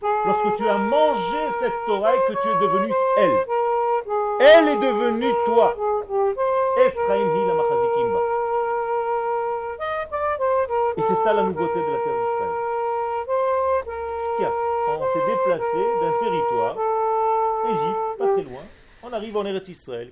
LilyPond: \new Staff \with { instrumentName = "saxophone" } { \time 4/4 \tempo 4 = 104 gis'4 ais'2~ ais'8 c''8 | cis''4 c''4 ais'4 gis'4~ | gis'4 ais'4 gis'8 g'8 c''4 | ais'1~ |
ais'4 dis''8 d''8 c''8 ais'8 a'4 | ais'2. c''4 | ais'2 c''4 ais'4~ | ais'4 a'2~ a'8 g'8 | }